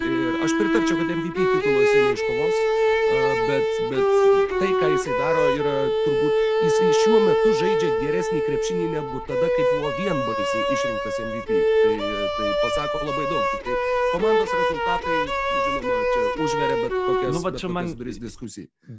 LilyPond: \new Staff \with { instrumentName = "violin" } { \time 4/4 \tempo 4 = 110 e'2~ e'8 fis'8 gis'4 | a'2.~ a'16 g'8.~ | g'16 fis'4 b'4 a'4.~ a'16~ | a'1~ |
a'4 b'4 cis''2~ | cis''4 a'4 d''2 | cis''4 b'4 a'8 b'8 ais'8 b'8 | cis''4 b'4 ais'4 fis'4 | }